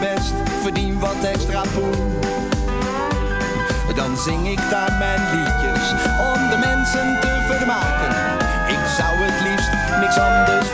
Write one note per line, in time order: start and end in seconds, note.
0.00 4.55 G5
4.55 8.35 F#5
8.36 9.88 G#5
9.89 10.63 F5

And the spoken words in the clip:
best, verdien wat extra poen. Dan zing ik daar mijn liedjes om de mensen te vermaken. Ik zou het liefst niks anders